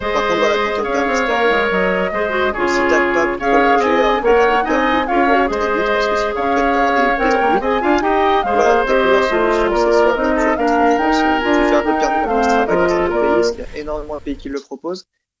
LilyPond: <<
  \new Staff \with { instrumentName = "flute" } { \time 4/4 \tempo 4 = 142 dis''2 f''2 | dis''2 cis''2 | f''4 gis''4 fis''4 gis''4 | f''4 dis''2 f''4~ |
f''4 g''4 gis''4 g''4 | f''4 dis''2 d''4 | dis''4 f''4 g''4 gis''4 | g''4 f''4 dis''4 d''4 | }
  \new Staff \with { instrumentName = "oboe" } { \time 4/4 c''2 cis''2~ | cis''4 c''4 gis'2 | cis''4 dis''4 cis''4 dis''4 | cis''4 c''2 cis''4~ |
cis''2 dis''8 f''8 dis''4 | c''2. ais'4~ | ais'8 a'8 ais'2.~ | ais'4 c''4 ais'8 a'8 ais'4 | }
  \new Staff \with { instrumentName = "clarinet" } { \time 4/4 gis'2. ais'4~ | ais'4 gis'8 fis'8 f'2 | gis'2 ais'4 dis'4 | f'8 fis'8 gis'2.~ |
gis'4 ais'4 gis'8 f'8 g'4 | gis'4 g'4 f'2 | dis'4 d'4 dis'4 f'4 | dis'4 c'4 f'2 | }
  \new Staff \with { instrumentName = "bassoon" } { \time 4/4 gis2 cis'8 c'8 ais8 gis8 | fis4 gis4 cis2 | cis'4 c'4 ais4 c'4 | cis'4 gis2 cis'4~ |
cis'4 c'8 ais8 c'8 d'8 dis'4 | gis8 ais8 c'4 a4 ais4 | c'4 ais4 dis'4 d'4 | dis'4 a4 f4 ais4 | }
>>